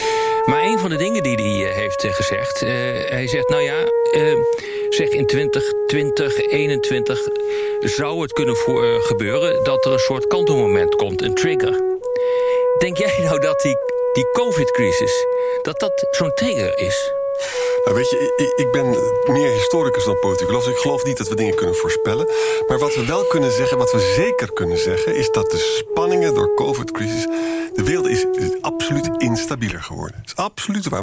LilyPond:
\new Staff \with { instrumentName = "horn" } { \time 4/4 \tempo 4 = 65 a'4 cis''2~ cis''8 b'8 | ais'4 gis'2.~ | gis'4 ais'4 c''4 gis'4 | fis'4 b'4 cis''4 b'4~ |
b'4 cis''2 b'4~ | b'2. a'4~ | a'4 b'4. a'4. | gis'4 e'4 fis'4 e'4 | }